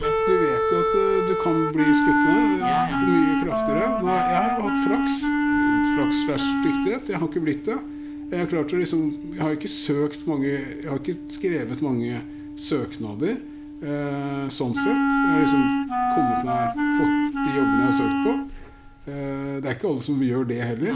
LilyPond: \new Staff \with { instrumentName = "clarinet" } { \time 4/4 \tempo 4 = 104 a'2. d'4~ | d'8 b8 cis'4 a4 b4 | cis'4 d'2 cis'4 | d'1~ |
d'1~ | d'1~ | d'4. cis'2 b8~ | b8 ais8 d'4 cis'2 | }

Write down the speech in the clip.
du vet jo at eh, du kan bli skutt ned ja, ja. for mye kraftigere. Nå, jeg har hatt flaks. Flaks slash dyktighet. Jeg har ikke blitt det. Jeg har, klart å liksom, jeg har ikke søkt mange Jeg har ikke skrevet mange søknader eh, sånn sett. Jeg har liksom kommet meg fått de jobbene jeg har søkt på. Eh, det er ikke alle som gjør det heller.